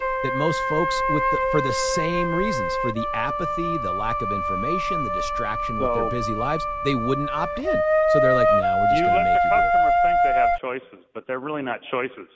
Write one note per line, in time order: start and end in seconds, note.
0.00 2.93 C5
2.93 7.61 D5
7.63 8.61 D#5
8.61 10.57 F5